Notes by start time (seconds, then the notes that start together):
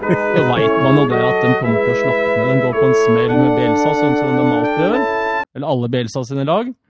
0.00 G#3 D#4 G#4 B4
0.29 F#4
0.55 A3 C#4 E4 C#5
0.83 G#3
1.08 F#3 F#4 A4 D#5
1.63 G#3 E4 B4 E5
2.72 A3 A4 C#5
3.26 D4 F#5
4.64 G5
4.90 C#4 E4 A5